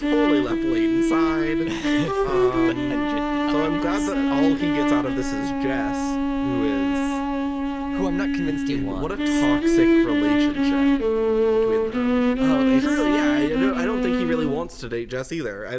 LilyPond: \new Staff \with { instrumentName = "viola" } { \time 4/4 \tempo 4 = 131 d'4 e'2. | d'8 g'8 fis'8 e'8 d'2~ | d'4 cis'4 d'4 cis'4~ | cis'1~ |
cis'1 | d'4 e'4 d'4 cis'4 | a2 b4 c'4 | d'4. c'8 b2 | }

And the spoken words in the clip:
fully left Leighton's side. the Um, hundred So I'm glad that all he gets out of this is Jess, who is who I'm not convinced he Dude, wants. What a toxic relationship between them. Oh, it's Truly, yeah. I don't. I don't think he really wants to date Jess either. I